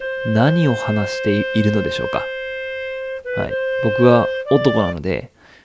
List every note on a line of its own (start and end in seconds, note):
0.00 3.21 C5
3.24 3.48 B4
3.48 4.45 C5
4.45 4.95 D5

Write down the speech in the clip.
何を話しているのでしょうか。はい。僕は男なので